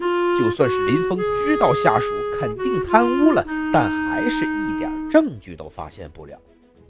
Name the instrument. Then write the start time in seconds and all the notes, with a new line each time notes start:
clarinet
0.00 F4
0.57 F#4
1.14 G#4
2.56 F#4
2.86 F4
3.44 D#4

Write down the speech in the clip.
就算是林峰知道下属肯定贪污了，但还是一点证据都发现不了。